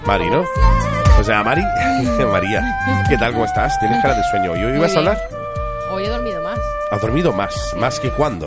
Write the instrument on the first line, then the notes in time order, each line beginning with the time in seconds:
flute
0.02 A#4
0.41 C5
0.82 D5
1.23 D#5
1.44 G5
1.62 F5
2.04 D5
2.44 G5
3.31 F#5
3.68 G5
4.08 F5
4.47 E5
5.31 D5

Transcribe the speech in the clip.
por Mari, ¿no? favor. O sea, Mari, María. ¿Qué tal? ¿Cómo estás? ¿Tienes cara de sueño? ¿Y hoy ibas a hablar? Hoy he dormido más. ¿Has dormido más? ¿Más que cuándo?